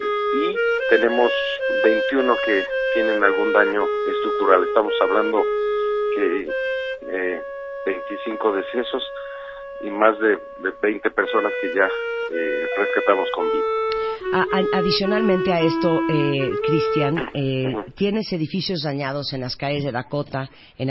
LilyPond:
\new Staff \with { instrumentName = "clarinet" } { \time 4/4 \tempo 4 = 112 gis'4 ais'8 c''8 cis''4 c''4 | cis''4 c''4 ais'4 gis'4~ | gis'4 ais'4 gis'2 | c''4 cis''2.~ |
cis''1~ | cis''4 b'4 ais'4 b'4~ | b'4 a'4. fis'8 gis'4 | fis'4 e'4. fis'16 gis'16 a'4 | }